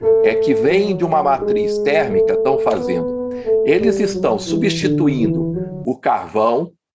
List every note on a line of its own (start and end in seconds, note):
0.01 0.68 A3
0.68 1.37 F#3
1.40 2.09 G#3
2.09 2.77 A3
2.77 3.44 B3
3.44 3.79 A3
3.80 4.13 G3
4.13 4.46 F#3
4.46 4.80 E3
4.81 5.15 D3
5.19 5.53 E3
5.53 5.85 F#3